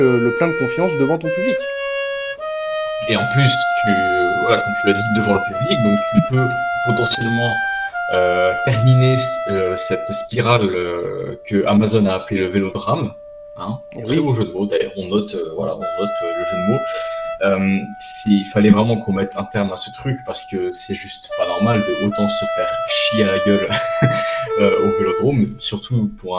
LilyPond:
\new Staff \with { instrumentName = "clarinet" } { \time 4/4 \tempo 4 = 76 ais'4. c''8 cis''4 dis''4 | f''2. e''4 | f''4 g''4 f''4 e''4~ | e''4 d''2.~ |
d''1 | e''2 fis''2~ | fis''2. d''4 | e''4 d''4 e''4 a'4 | }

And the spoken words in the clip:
euh, le plein de confiance devant ton public. Et en plus, tu, voilà, comme tu l'as dit, devant le public, donc tu peux potentiellement euh, terminer euh, cette spirale euh, que Amazon a appelée le vélodrame. Hein, Eh très oui. beau jeu de mots d'ailleurs, on note, euh, voilà, on note euh, le jeu de mots. Euh, il fallait vraiment qu'on mette un terme à ce truc parce que c'est juste pas normal de autant se faire chier à la gueule euh, au vélodrome, surtout pour